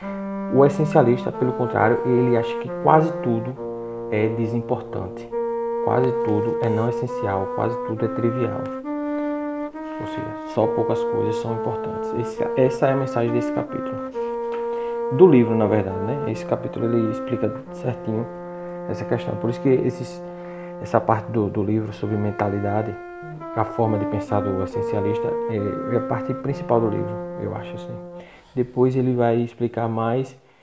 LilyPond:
\new Staff \with { instrumentName = "bassoon" } { \time 4/4 \tempo 4 = 68 g4. a8 ais4 f4 | ais,2 ais2 | b4 c'4 d'4 dis'4 | ais4 a4 ais8 c'8 d'8 c'8 |
ais2 a8 f8 c'4 | f1~ | f4 f'4. e'8 d'8 c'8 | ais4 c'4 f2 | }